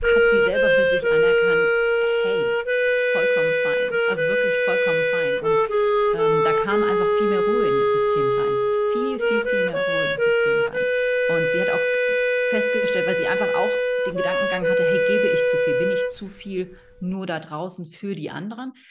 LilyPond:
\new Staff \with { instrumentName = "clarinet" } { \time 4/4 \tempo 4 = 119 ais'4 c''4 ais'2~ | ais'4~ ais'16 b'2~ b'8 ais'16~ | ais'16 b'2~ b'8 a'8 gis'8.~ | gis'16 a'4 gis'2~ gis'8.~ |
gis'2~ gis'16 ais'8 b'8 cis''8.~ | cis''16 ais'4 b'2~ b'8.~ | b'1 | cis''4 b'2. | }